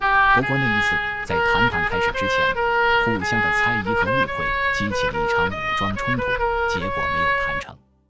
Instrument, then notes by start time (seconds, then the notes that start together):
oboe
0.00 G4
0.41 G#4
1.29 A#4
1.71 G#4
1.90 A#4
2.14 C5
2.55 A#4
3.20 G#4
3.85 A#4
4.05 C5
4.26 C#5
4.90 B4
5.13 A#4
5.50 D#5
5.95 C#5
6.17 B4
6.38 A#4
6.80 C#5